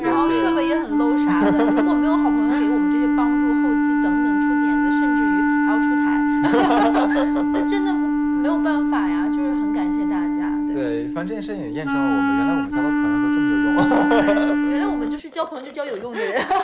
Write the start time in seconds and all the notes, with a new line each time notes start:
0.00 E4
0.86 D4
11.83 C#4
12.68 D4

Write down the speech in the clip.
然后设备也很 low 啥的。如果没有好朋友给我们这些帮助，后期等等出点子，甚至于还要出台，这真的不没有办法呀。就是很感谢大家。对，反正这件事情也验证了我们原来我们交的朋友都这么有用。对，原来我们就是交朋友就交有用的人。